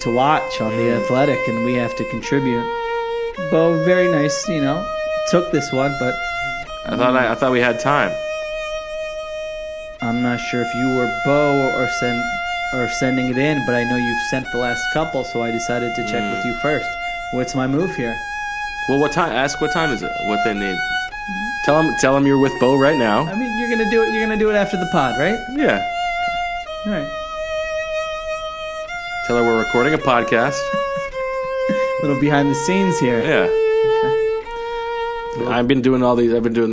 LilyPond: \new Staff \with { instrumentName = "violin" } { \time 4/4 \tempo 4 = 54 c''2 ais'4 cis''4 | dis''4 f''4 dis''2~ | dis''4 f''2. | gis''4 fis''8 f''2~ f''8 |
gis''4. fis''8 f''8 fis''8 gis''4 | ais''4 gis''4 fis''4 f''4 | dis''2 f''4 cis''4 | c''4 ais'4 a'4 ais'4 | }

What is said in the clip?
to watch on the mm. Athletic, and we have to contribute. Bo, very nice, you know, took this one, but I thought I, I thought we had time. I'm not sure if you were Bo or send or sending it in, but I know you've sent the last couple, so I decided to check with mm. you first. What's my move here? Well, what time? Ask what time is it? What they need? Tell him, Tell him you're with Bo right now. I mean, you're gonna do it. You're gonna do it after the pod, right? yeah. All right. Tell her we're recording a podcast. a Little behind the scenes here. Yeah. Okay. I've been doing all these. I've been doing